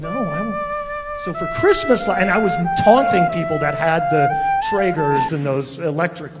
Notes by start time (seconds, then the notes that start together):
0.02 D5
1.33 E5
1.97 F5
2.64 G5
2.96 F5
3.28 E5
3.96 F5
4.29 G5
4.61 A5
4.78 F5
4.96 A5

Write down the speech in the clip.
No, I won't. So for Christmas, and I was taunting people that had the Traegers and those electric